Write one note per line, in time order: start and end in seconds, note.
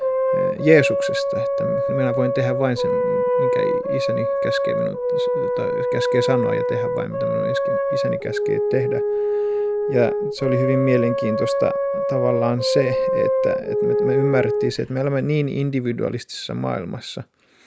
0.00 0.55 C5
0.57 2.75 C#5
2.75 3.83 B4
3.83 4.92 C#5
4.92 7.10 B4
7.10 8.19 C#5
8.20 10.37 G#4
10.37 12.56 C#5
12.57 13.63 C5
13.63 14.72 G#4